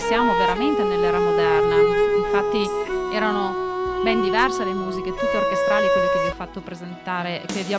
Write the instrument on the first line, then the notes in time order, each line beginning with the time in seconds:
violin
0.00 A#4
0.55 G#4
2.87 F#4
5.17 C#5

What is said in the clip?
siamo veramente nell'era moderna. Infatti erano ben diverse le musiche, tutte orchestrali, quelle che vi ho fatto presentare, che vi ho